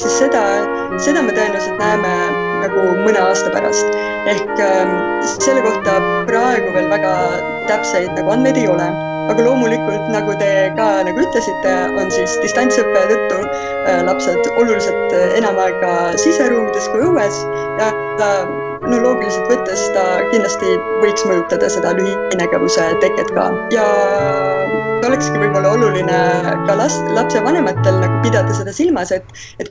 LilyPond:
<<
  \new Staff \with { instrumentName = "trumpet" } { \time 4/4 \tempo 4 = 67 ais'4 dis''4 d''4 ais'4 | c''4 ais'4 c''8 d''8 dis''4 | f''4 g''2. | ais''4 dis''2 f''4~ |
f''4 dis''2 cis''4~ | cis''4 dis''4 e''4 cis''4 | b'4 cis''4 d''4 e''4 | d''8 cis''8 b'8 a'8 b'4 a'4 | }
  \new Staff \with { instrumentName = "horn" } { \time 4/4 f'4 fis'4 gis'4 ais'4 | gis'8. g'16 f'4 g'8 gis'8 ais'4~ | ais'1~ | ais'4 gis'8 ais'8 c''4 cis''4~ |
cis''2 c''4 gis'4~ | gis'4 a'4 b'4 a'4 | b'4 a'2.~ | a'2 gis'4 e'4 | }
  \new Staff \with { instrumentName = "trombone" } { \time 4/4 cis'4. dis'8 f'4 dis'4~ | dis'4 d'4 dis'8 f'8 ais8 dis'8~ | dis'8 d'8 dis'2.~ | dis'2 gis'2 |
ais'2 gis'8 fis'8 e'4~ | e'4 fis'4 e'2~ | e'2 a8 b8 cis'8 a8 | fis'4 b8 cis'8 d'4 cis'4 | }
  \new Staff \with { instrumentName = "tuba" } { \time 4/4 ais4 fis4 f4 g4 | gis2 g8 f8 g8 dis8 | ais4 dis2. | dis'8 cis'8 c'8 ais8 gis4 cis'8 c'8 |
ais8 gis8 fis4 gis4 cis4~ | cis4 fis4 gis4 a4 | gis4 a8 gis8 fis4 cis4 | d4 e2 a,4 | }
>>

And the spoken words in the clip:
siis seda, seda me tõenäoliselt näeme nagu mõne aasta pärast. ehk ähm, selle kohta praegu veel väga täpseid nagu andmeid ei ole aga loomulikult, nagu te ka nagu ütlesite, on siis distantsõppe tõttu äh, lapsed oluliselt enam aega siseruumides kui õues. Ja no loogiliselt võttes ta kindlasti võiks mõjutada seda lühinägevuse teket ka. Ja olekski võib-olla oluline ka las-, lapsevanematel nagu pidada seda silmas, et, et